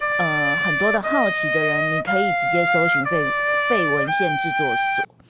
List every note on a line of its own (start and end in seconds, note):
0.00 1.01 D5
1.03 2.04 D#5
2.06 3.05 F5
3.05 4.06 D5
4.07 5.05 G5